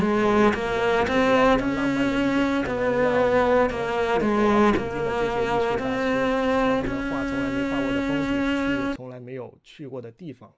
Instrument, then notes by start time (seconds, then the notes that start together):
cello
0.00 G#3
0.54 A#3
1.07 C4
1.59 C#4
2.66 B3
3.69 A#3
4.21 G#3
4.77 A#3
5.78 C4
6.87 C#4